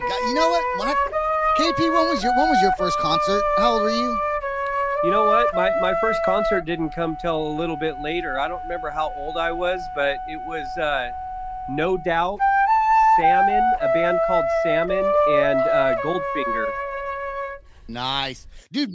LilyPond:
\new Staff \with { instrumentName = "flute" } { \time 4/4 \tempo 4 = 109 b'4. cis''8 dis''4 cis''4 | fis''4 d''2. | cis''4 d''4 e''2 | fis''1~ |
fis''1~ | fis''2~ fis''8 g''8 a''4 | g''8 fis''8 e''2 d''4 | e''4 cis''2. | }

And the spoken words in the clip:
god! You know what? My KP. When was your when was your first concert? How old were you? You know what? My my first concert didn't come till a little bit later. I don't remember how old I was, but it was uh no doubt Salmon, a band called Salmon and uh Goldfinger. Nice, dude.